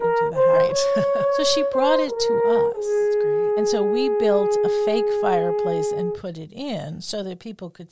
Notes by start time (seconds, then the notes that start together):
0.00 A#4
0.34 C5
0.69 C#5
1.72 C5
2.08 A#4
2.74 G#4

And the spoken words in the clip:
into the house. Right. so she brought it to us. That's great. And so we built a fake fireplace and put it in so that people could